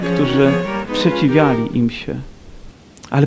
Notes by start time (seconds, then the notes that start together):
0.00 F3 C#4 G#4 C#5
0.21 D#3 F#4
0.43 F3 B3 G#4
0.64 G3 A#3 A#4
0.85 G#3 B3 D#4 B4
1.07 C#4 F4
1.27 D#3 D#4 G4 A#4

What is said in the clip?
którzy przeciwiali im się. Ale